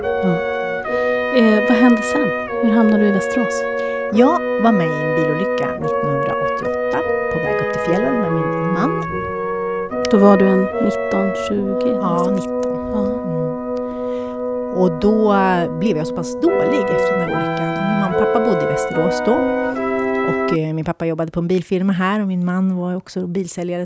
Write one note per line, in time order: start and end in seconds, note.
0.00 0.84 A#3
0.00 7.42 F#4
0.00 0.82 C#5
0.00 0.84 F#5
0.84 2.48 B3
0.84 2.50 B4
0.84 2.47 D#5
2.47 4.13 A#3
2.47 4.11 C#5
2.47 4.13 C#5
4.13 5.77 B3
4.13 5.77 B4
4.13 5.80 D#5
5.78 6.61 A#3
5.78 6.60 C#5
5.78 6.62 C#5
6.61 7.02 B3
6.61 9.08 B4
6.61 8.26 D#5
7.04 7.44 A#3
7.44 7.85 G#3
7.44 9.05 G#4
7.86 8.26 F#3
8.26 9.08 E3
8.26 9.90 C#5
9.05 9.90 F#3
9.05 16.45 F#4
9.05 9.90 A#4
9.90 10.70 B3
9.90 10.72 B4
9.90 10.72 D#5
10.70 11.52 A#3
10.70 11.54 C#5
10.70 11.54 E5
11.54 16.44 B3
11.54 18.11 B4
11.54 16.46 D#5
16.44 16.85 G3
16.44 17.29 B3
16.44 17.27 E5
16.87 17.26 F#3
17.26 18.09 E3
17.26 18.93 E4
17.26 18.09 G5
18.09 18.91 A3
18.09 18.92 C5
18.09 19.74 F#5
18.92 19.33 B3
18.92 19.75 D#4
18.92 19.74 B4
19.35 20.56 C4
19.74 20.56 E4
19.74 20.56 G4
19.74 20.56 E5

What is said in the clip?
ja. Eh, vad hände sen? Hur hamnade du i Västerås? Jag var med i en bilolycka 1988 på väg upp till fjällen med min man. Då var du en 19, 20? Ja, 19. Ja. Mm. Och då blev jag så pass dålig efter den här olyckan. Och min mamma och pappa bodde i Västerås då. Och eh, min pappa jobbade på en bilfirma här och min man var också bilsäljare